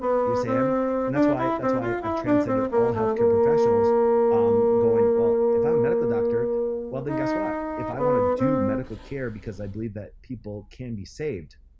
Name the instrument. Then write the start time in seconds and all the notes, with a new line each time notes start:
bassoon
0.00 B3
0.45 C4
1.13 D4
1.38 E4
1.61 C4
1.81 F4
2.02 E4
2.25 D4
2.46 C4
2.71 A#3
2.93 A3
3.15 A#3
7.06 D#4
7.97 B3
8.37 C4